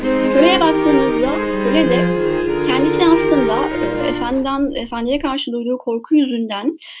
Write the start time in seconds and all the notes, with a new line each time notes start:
0.00 G#3 C4 D#4 C5
0.32 C#4 F4
0.60 D#3 D#4 G4 A#4
1.25 G#3 G#4 C5
1.52 G3
1.85 F3 F4
2.16 D#3
2.46 D3 A#4
3.07 D#3 G4
3.38 D#4
3.68 A#2 F4
3.99 D4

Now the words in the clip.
Köleye baktığımızda köle de kendisi aslında e, efendiden efendiye karşı duyduğu korku yüzünden